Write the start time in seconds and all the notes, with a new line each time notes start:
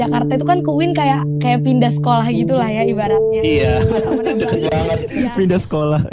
0.00 D3
2.31 E3
2.55 F#3
2.78 G3
3.05 A3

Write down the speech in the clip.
Jakarta itu kan Queen kayak kayak pindah sekolah gitulah ya ibaratnya. Iya. banget. ya. Pindah sekolah,